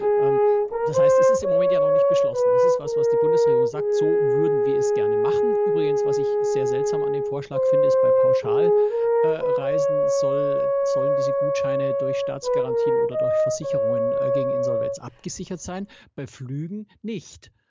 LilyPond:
\new Staff \with { instrumentName = "horn" } { \time 4/4 \tempo 4 = 128 gis'4. ais'8 c''4 cis''4~ | cis''4 b'4 ais'2 | gis'1~ | gis'1 |
c''2 gis'4 ais'4 | b'8 cis''2.~ cis''8~ | cis''2~ cis''8 b'8 ais'4 | dis''4 cis''2. | }